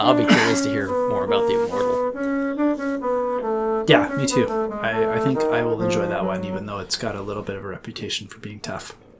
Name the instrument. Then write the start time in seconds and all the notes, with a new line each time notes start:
bassoon
0.00 D4
0.40 C#4
0.86 B3
1.26 A#3
1.69 B3
2.13 C#4
2.56 D4
2.77 C#4
3.01 B3
3.41 A3
3.87 D4
4.07 C#4
4.29 B3
4.47 A3
4.68 G#3
4.90 A3
5.34 D#3
5.78 F3
6.20 F#3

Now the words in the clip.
I'll be curious to hear more about the Immortal. Yeah, me too. I, I think I will enjoy that one, even though it's got a little bit of a reputation for being tough.